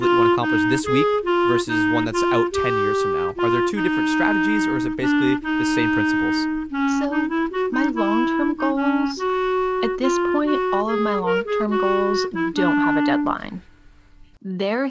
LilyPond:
\new Staff \with { instrumentName = "clarinet" } { \time 4/4 \tempo 4 = 144 f'4 dis'4 gis'4 f'4 | dis'4 f'4 g'2 | f'4 dis'2. | d'4 dis'2. |
cis'4 dis'8 e'8 fis'8 dis'8 e'4~ | e'8 dis'8 cis'4 fis'2 | f'4 fis'4 gis'4 ais'8 gis'8 | fis'4. e'8 d'2 | }